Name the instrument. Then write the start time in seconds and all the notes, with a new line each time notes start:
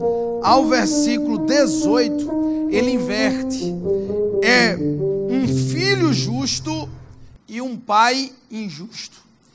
tuba
0.00 A#3
0.46 D#4
0.90 D4
1.35 D#4
1.80 D4
2.27 D#4
2.73 B3
3.17 C4
3.60 F3
3.84 G3
4.07 G#3
4.32 G3
4.54 F3
4.76 D3
4.98 G3
5.45 C3